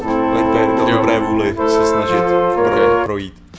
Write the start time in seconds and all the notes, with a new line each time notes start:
0.00 A2 C4 E4 A4
1.53 A3 E4 A4 C5
2.06 F3 F4
2.54 A#3 A#4 C#5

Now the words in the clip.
to je té, do Jo. dobré vůli se snažit pro, Ok. projít.